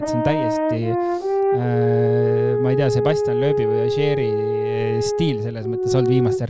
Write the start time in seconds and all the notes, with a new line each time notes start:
0.00 D#4
0.81 F4
1.20 G4
1.60 G#4
5.61 F#4